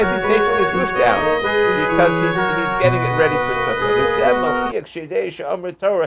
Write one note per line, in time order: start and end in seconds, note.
0.00 0.23 F#3
0.00 1.17 F#4
0.00 0.21 A#4
0.00 0.94 C#5
0.23 0.46 G#3
0.23 0.46 B4
0.46 0.70 A#3
0.46 1.42 C#5
0.73 0.95 F#3
0.94 1.18 B3
0.94 1.88 D#5
1.17 1.42 A#3
1.17 1.40 D#4
1.42 1.66 G#3
1.42 2.34 G#4
1.42 2.36 B4
1.66 1.88 F#3
1.88 2.34 E3
1.88 2.83 C#5
2.34 2.81 F#3
2.34 3.76 F#4
2.34 2.83 A#4
2.82 3.29 B2
2.82 4.44 B4
2.82 4.72 D#5
3.30 3.54 B3
3.54 3.78 A#3
3.79 4.01 G#3
3.79 4.25 G#4
4.01 4.23 A#3
4.23 4.71 B3
4.23 4.72 F#4
4.44 4.68 A#4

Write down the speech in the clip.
is he taking his roof down? because he's he's getting it ready for sukkah.